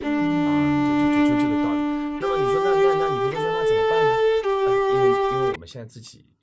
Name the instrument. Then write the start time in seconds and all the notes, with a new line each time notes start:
violin
0.02 D4
2.20 G4
3.34 A4
4.43 G4